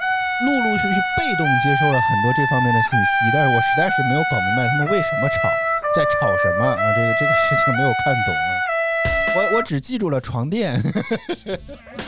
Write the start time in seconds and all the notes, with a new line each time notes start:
0.00 F#5
1.44 G5
1.92 A5
2.91 G5
3.87 F#5
4.85 E5
5.82 D5
6.77 E5
7.74 F#5
8.67 E5